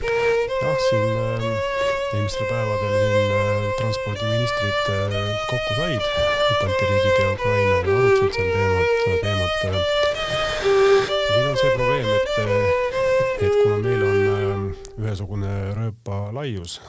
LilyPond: \new Staff \with { instrumentName = "violin" } { \time 4/4 \tempo 4 = 130 ais'4 c''2 cis''4~ | cis''4 c''2.~ | c''4 d''2 dis''4~ | dis''4 d''4. c''4. |
b'4 g'4 ais'2 | dis''4 d''4 dis''4 g'4 | d''4 c''8 b'8 c''8 d''8 b'4 | c''4 gis'4 g'2 | }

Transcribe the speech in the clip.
Jah, siin äh, eelmistel päevadel siin äh, transpordiministrid äh, kokku said, Balti riigid ja Ukraina ja arutasid sel teemat, seda teemat äh, no siin on see probleem, et, et kuna meil on äh, ühesugune rööpalaius